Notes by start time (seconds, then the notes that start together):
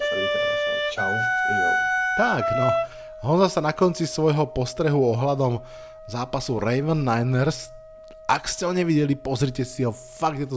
0.00 D5
0.96 F#5
2.38 E5
2.85 D#5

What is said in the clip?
sledujte NFL. Čau, Ježou. Tak, no, Honza sa na konci svojho postrehu ohľadom zápasu Raven Niners ak ste ho nevideli, pozrite si ho, fakt je to